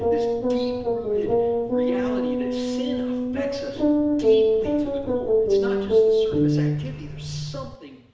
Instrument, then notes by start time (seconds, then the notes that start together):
tuba
0.00 A#3
0.42 B3
0.84 A#3
1.04 G#3
1.28 A#3
1.69 B3
3.34 C#4
3.79 D4
4.22 A3
4.64 D4
4.84 C#4
5.06 B3
5.26 A3
5.46 G3
5.89 A3
6.32 D3